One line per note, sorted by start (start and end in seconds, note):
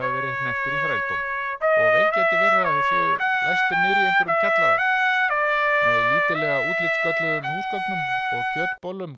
0.00 1.60 C#5
1.60 2.11 D#5
2.11 2.64 E5
2.64 3.17 C#5
3.19 3.71 F#5
3.71 4.25 G5
4.27 4.78 E5
4.78 5.29 F#5
5.29 6.35 D5
6.35 7.41 E5
7.43 8.76 F#5